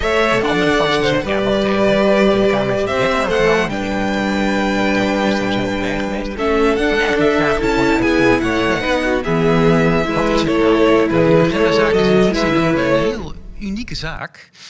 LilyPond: <<
  \new Staff \with { instrumentName = "violin" } { \time 4/4 \tempo 4 = 146 e''4 fis''2 d''4~ | d''2. e''4 | fis''4 g''2.~ | g''2.~ g''8 e''8~ |
e''8 fis''4 e''4 a''4 gis''8~ | gis''8 fis''2 e''4.~ | e''4. cis''4. b'4 | cis''4 dis''4 e''4 cis''4 | }
  \new Staff \with { instrumentName = "violin" } { \time 4/4 cis''4 d''4. c''8 b'4~ | b'2. c''4~ | c''4 b'2.~ | b'2.~ b'8 a'8~ |
a'2.~ a'8 gis'8~ | gis'8 cis''4 b'8 fis'8 gis'4.~ | gis'8 b'4 a'4. gis'4 | a'2 b'4. a'8 | }
  \new Staff \with { instrumentName = "viola" } { \time 4/4 a'2. g'4~ | g'1 | a'4 d'2.~ | d'2.~ d'8 cis'8~ |
cis'8 d'2 e'4.~ | e'4. dis'4 b4.~ | b8 e'2.~ e'8~ | e'4 fis'4 e'2 | }
  \new Staff \with { instrumentName = "cello" } { \time 4/4 a4 d'4 d4 g4~ | g2. c'4 | a4 g2.~ | g2.~ g8 a8~ |
a8 d'2 cis'4 b8~ | b8 a4 b4 e4.~ | e8 gis4 a4. e4 | a8 gis8 fis4 gis8 e8 a4 | }
>>